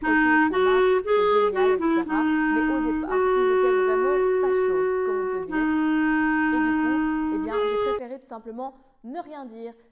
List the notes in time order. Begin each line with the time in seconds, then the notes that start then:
0.01 D#4
0.50 F#4
1.04 G#4
1.52 F#4
1.78 E4
2.05 D#4
3.07 F#4
5.48 D#4
7.49 G#4